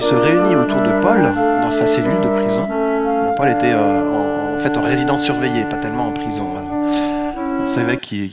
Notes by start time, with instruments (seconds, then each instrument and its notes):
0.00 bassoon A#3, clarinet D4, horn F4, flute D5
0.37 bassoon A3
0.66 bassoon G3, horn A#4, flute E5
1.03 flute F5
1.16 flute G5
1.34 bassoon A3, horn A4, flute F5
1.68 flute E5
2.01 bassoon G3, horn A#4
2.66 bassoon A3, clarinet C#4, horn A4
3.02 flute F5
3.34 bassoon D3, clarinet D4
4.03 flute F#5
6.68 bassoon D4
7.33 bassoon C#4, clarinet E4